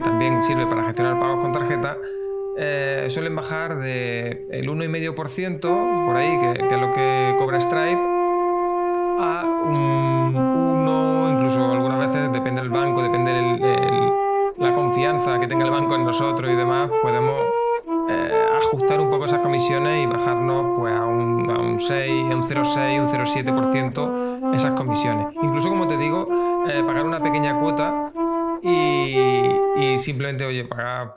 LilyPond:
\new Staff \with { instrumentName = "saxophone" } { \time 4/4 \tempo 4 = 64 e'4 f'4 g'2~ | g'2 f'4 g'4 | f'2 e'4 c'4~ | c'4. f'4 g'4 f'8~ |
f'8 e'4 f'8 a'8 ais'8 e'8 a'8 | g'8 f'2. e'8 | d'4 c'8 b8 c'8 d'8 e'4 | f'8 e'8 d'4 e'8 f'8 g'4 | }